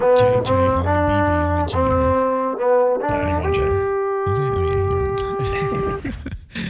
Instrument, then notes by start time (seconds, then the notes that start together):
trombone
0.00 B3
0.46 C4
0.84 D4
1.73 C4
2.57 B3
3.00 D4
3.43 G4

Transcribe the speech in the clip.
J J I B B I G O. Only one J. Is it? Oh yeah, you're right.